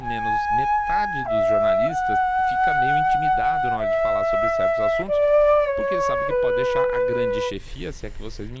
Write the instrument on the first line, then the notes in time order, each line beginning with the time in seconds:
flute
0.00 G#5
1.26 E5
1.88 F#5
3.78 E5
5.07 D5
5.66 C#5
6.29 B4